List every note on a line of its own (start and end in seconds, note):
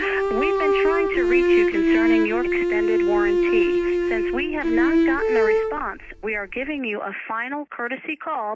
0.00 1.14 G4
1.14 1.72 F4
1.73 2.28 E4
2.28 4.59 F4
4.63 5.18 E4
5.18 5.75 A4